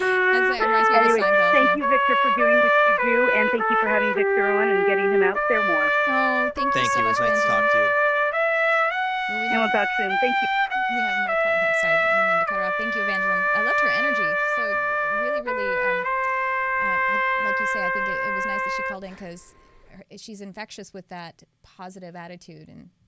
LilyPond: \new Staff \with { instrumentName = "trumpet" } { \time 4/4 \tempo 4 = 101 fis'4 a'4 d''4 cis''4 | d''4 b'4 a'8 b'8 g'4~ | g'4 d''2 cis''4 | d''2 e''4 fis''4~ |
fis''4 g''4 fis''4 e''4~ | e''4 d''2.~ | d''2 b'4 c''4~ | c''1 | }